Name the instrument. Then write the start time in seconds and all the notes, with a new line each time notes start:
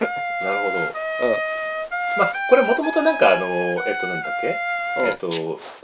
trumpet
0.00 F5
0.93 D#5
1.90 F5
2.33 G5
2.82 G#5
3.76 F#5
4.23 F5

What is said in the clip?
なるほど。うん。まあこれもともとなんかあのえっとなんだっけ、うん。えっと